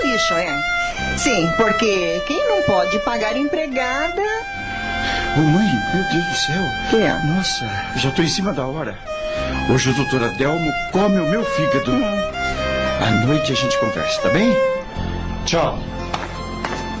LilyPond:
\new Staff \with { instrumentName = "violin" } { \time 4/4 \tempo 4 = 129 e''4 f''4 g''8 f''8 e''4 | d''1 | f''4 g''2.~ | g''1~ |
g''2.~ g''8 dis''8~ | dis''8 gis''2 f''4 dis''8~ | dis''8 cis''4 dis''4 f''8 dis''4 | f''8 dis''8 cis''4 dis''8 cis''8 c''4 | }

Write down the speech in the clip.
um lixo, né? Sim, porque quem não pode pagar empregada Ô, mãe, meu Deus do céu. Que é? Nossa, já estou em cima da hora. Hoje o doutor Adelmo come o meu fígado. Uhum. À noite a gente conversa, tá bem? Tchau.